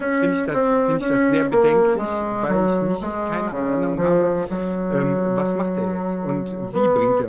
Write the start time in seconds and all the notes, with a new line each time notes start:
0.00 C#4
0.53 C4
1.00 C#4
1.51 A#3
1.97 G#3
2.48 F#3
3.01 G#3
3.51 C#3
3.97 F3
4.50 F#3
6.72 B3